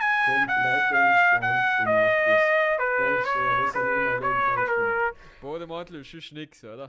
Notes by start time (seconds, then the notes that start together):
0.00 G#5
0.48 F#5
0.93 F5
1.41 F#5
1.85 D#5
2.78 B4
3.24 C#5
3.74 B4
4.21 C#5
4.56 B4
4.67 A#4